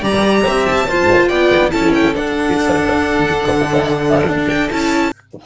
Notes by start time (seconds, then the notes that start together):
0.00 G3 G4 D5 A#5
0.45 C4 E5
0.65 A5
0.88 F4 C5
1.27 B3 D5 G5
1.70 C#4 E4 A4 A5
1.93 G5
2.15 D4 F#5
3.44 D3
4.27 D4
4.47 G5
4.69 C#4 E4 A5